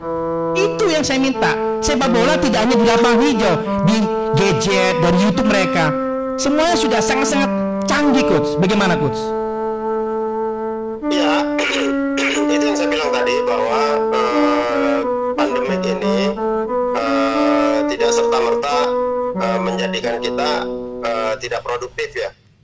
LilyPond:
\new Staff \with { instrumentName = "bassoon" } { \time 4/4 \tempo 4 = 90 e2 a4 f4 | ais4 a8 g8 a4 b4 | c'2 a4 g4 | d4 a2.~ |
a8 d'4 cis'4 d'4 b8~ | b8 a4 d'8 cis'8 b8 d'16 b16 fis8 | g8 a8 b8 cis'8 d'4 ais4 | b4 fis4 b,2 | }